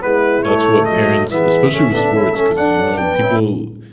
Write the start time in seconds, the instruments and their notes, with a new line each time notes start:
0.00 tuba G#3, trombone B3, horn E4, trumpet B4
0.42 tuba A3, trombone A3, trumpet C#5
0.84 tuba F#3, horn F#4, trumpet D#5
1.29 tuba E3, trombone B3, horn G#4, trumpet E5
1.71 tuba A3, trombone C#4, horn A4
1.92 tuba B3, trombone D4
2.13 tuba C#4, trombone E4
2.33 tuba A3, trombone C#4
2.54 trombone D4, tuba D4, trumpet F#5
2.76 tuba C#4
2.97 tuba B3, horn B4, trumpet G5
3.19 tuba C#4, trombone E4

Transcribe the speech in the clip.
that's what parents, especially with sports, because you know people